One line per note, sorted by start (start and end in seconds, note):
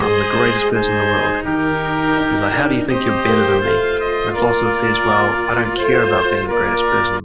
0.00 1.42 G#3
0.00 0.70 G#4
0.00 0.72 C5
0.00 0.72 D#5
0.70 2.87 D#4
0.70 1.44 G#4
0.70 1.44 C5
1.44 2.16 D#3
1.44 2.88 G4
1.44 2.88 A#4
2.16 2.53 D#4
2.54 2.88 D4
2.88 3.25 C4
2.88 3.60 G4
2.88 4.34 C5
2.88 3.60 D#5
3.26 3.62 A#3
3.60 4.35 A3
3.60 7.20 F4
3.60 4.00 F5
4.00 4.33 D#5
4.33 5.79 A#3
4.33 5.78 A#4
4.33 5.77 D5
5.77 6.49 A3
5.77 6.49 C5
5.77 6.47 C5
6.47 7.20 A#3
6.47 7.20 A#4
6.47 7.20 D5